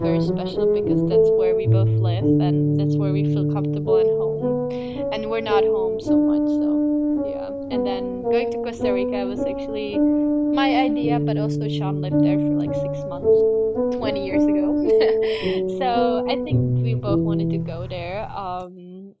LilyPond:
\new Staff \with { instrumentName = "tuba" } { \time 4/4 \tempo 4 = 109 e8 fis8 gis8 e8 a4 a,4 | d2. a4 | b4 cis'4 a4 d'4~ | d'4 cis'4 b4 ais4 |
b4 cis'4 d'2 | d2 d'4 cis'4 | a4 b8 cis'8 d'4 a4 | fis4 b4 b,4 e4 | }